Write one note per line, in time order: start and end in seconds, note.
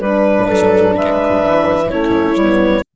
0.00 0.47 G3
0.00 1.88 D4
0.00 0.95 B4
0.00 0.48 B4
0.48 0.96 F#3
0.48 0.95 A4
0.95 1.44 G#3
0.95 1.89 B4
0.95 1.90 E5
1.46 1.92 E3
1.89 2.35 A3
1.89 2.37 C#4
1.89 2.82 E4
1.89 2.82 C#5
2.35 2.82 G3
2.41 2.82 B3